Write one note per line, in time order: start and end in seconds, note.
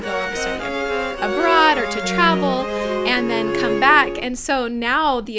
0.00 0.30 A#3
0.00 0.57 A#4
0.00 0.30 C#5
0.00 0.59 F#5
0.33 0.60 C4
0.33 0.61 D#5
0.57 0.88 C#4
0.57 1.14 G#4
0.57 2.55 C#5
0.57 1.15 F5
0.88 1.14 C4
1.14 1.71 A#3
1.14 1.69 F#4
1.14 1.72 F#5
1.69 1.97 G#4
1.69 2.29 F5
1.76 2.01 G#3
2.01 2.56 F#3
2.01 2.58 A#4
2.29 3.13 D#5
2.55 3.12 G#3
2.55 2.84 G#4
2.55 3.12 C5
2.84 3.12 F#4
3.12 4.25 C#3
3.12 4.27 F4
3.12 4.27 G#4
3.12 4.26 C#5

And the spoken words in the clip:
go on a study ab- abroad or to travel and then come back. And so now the